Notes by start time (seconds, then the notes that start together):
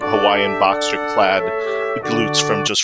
0.00 D4 F#4 A4 D5
0.33 G4 E5
0.68 A4 D5 F#5
1.33 A3 C#5 E5
1.65 G4
2.01 D3 F#4 A4 D5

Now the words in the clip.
Hawaiian boxer clad glutes from just